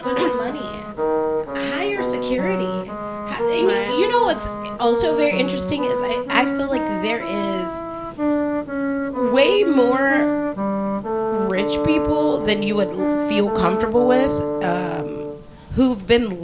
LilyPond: \new Staff \with { instrumentName = "bassoon" } { \time 4/4 \tempo 4 = 125 b4 gis4 dis4 cis4 | b,4 fis4 gis4 ais4 | b4 gis4 ais4 fis4 | b4 cis'4 dis'4 e'4~ |
e'4 d'4 cis'4 b4 | cis'4 d'4 g4 a4 | d2. d'4 | a4 d2. | }